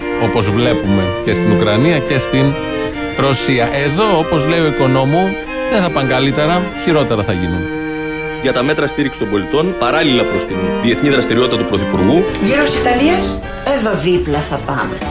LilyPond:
<<
  \new Staff \with { instrumentName = "violin" } { \time 4/4 \tempo 4 = 143 ais'4. c''8 d''4 c''4~ | c''4 d''4 dis''4 f''4~ | f''4 g''8 f''8 dis''4 f''4 | g''4 gis''4 g''4 f''4~ |
f''4 g''2.~ | g''2. d''8 dis''8 | f''4 dis''4 f''4 d''4 | c''8 ais'8 a'8 g'8 a'4 g'4 | }
  \new Staff \with { instrumentName = "violin" } { \time 4/4 f'4 g'8 a'8 ais'4 a'4 | c''4. ais'4 a'8 ais'4~ | ais'2 c''4 ais'4~ | ais'4 c''4 g'4 c''4 |
ais'1~ | ais'1 | c''4 ais'4 f'2 | g'2 fis'4 d'4 | }
  \new Staff \with { instrumentName = "viola" } { \time 4/4 d'4 dis'4 f'2~ | f'2 dis'4 d'8 dis'8 | f'8 d'8 dis'8 f'8 g'4 f'4 | dis'1 |
d'4 dis'2.~ | dis'2. f'4~ | f'4 ais4 c'4 ais8 c'8 | d'4 dis'4 a8 c'8 ais4 | }
  \new Staff \with { instrumentName = "cello" } { \time 4/4 ais4 dis4 ais,4 f4 | a4 ais4 c'4 ais8 c'8 | d'8 ais8 dis'8 d'8 c'4 d'4 | dis'4 c'4 ais4 gis4 |
ais4 dis2.~ | dis2 dis'4 ais4 | a4 g4 a4 ais4 | g4 c8 d16 dis16 d4 g,4 | }
>>